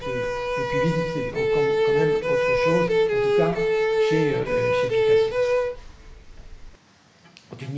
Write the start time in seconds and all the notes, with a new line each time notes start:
0.00 B4
1.34 A4
2.22 B4
2.88 A4
3.08 G#4
3.55 A4
4.45 B4
4.89 A4
5.31 B4